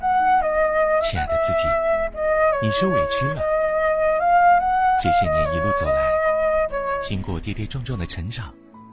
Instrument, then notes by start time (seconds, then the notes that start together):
flute
0.00 F#5
0.41 D#5
1.00 E5
1.14 F#5
1.26 E5
2.14 D#5
2.52 C#5
3.35 D#5
4.19 F5
4.59 F#5
5.03 F5
5.24 D#5
5.45 C#5
5.85 D#5
6.70 C#5